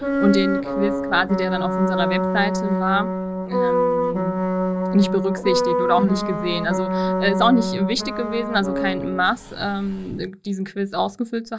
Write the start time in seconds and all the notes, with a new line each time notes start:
0.00 C#4
0.62 C#3
1.27 F#3
3.49 B3
4.13 F#3
5.42 B3
6.06 G#3
6.68 F#3
7.97 G#3
8.59 C#3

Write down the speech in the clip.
und den Quiz quasi, der dann auf unserer Webseite war, ähm, nicht berücksichtigt oder auch Mhm. nicht gesehen. Also äh, ist auch nicht wichtig gewesen, also kein Mass, ähm, diesen Quiz ausgefüllt zu